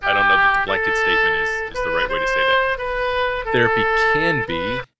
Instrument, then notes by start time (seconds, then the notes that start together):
oboe
0.02 G4
0.67 A4
1.74 B4
2.08 C5
2.77 B4
3.45 A4
4.48 B4